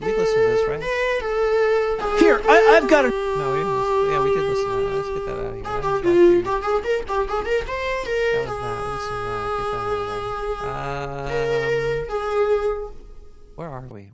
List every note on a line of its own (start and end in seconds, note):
0.02 0.81 A4
0.81 1.21 B4
1.21 2.00 A4
2.00 2.40 G#4
2.44 2.79 A4
2.79 5.61 G4
5.64 5.82 G#4
5.82 6.03 G4
6.03 6.43 F4
6.45 6.62 G4
6.62 6.82 G#4
6.83 7.04 A#4
7.08 7.28 G4
7.28 7.45 G#4
7.45 7.65 A#4
7.67 8.06 C5
8.06 8.46 A#4
8.46 11.28 G#4
11.29 12.08 A#4
12.08 12.89 G#4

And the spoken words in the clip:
We listened to this, right? Here, I, I've got a. No, we didn't listen. Yeah, we did listen to that. Let's get that out of here. That was that dude. That was that. We listened to that. Get that out of there. Um, where are we?